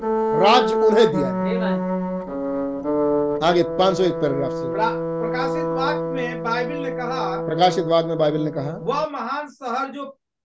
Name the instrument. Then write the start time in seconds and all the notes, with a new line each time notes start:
bassoon
0.00 A3
1.11 F#3
2.25 C#3
2.82 D3
3.40 E3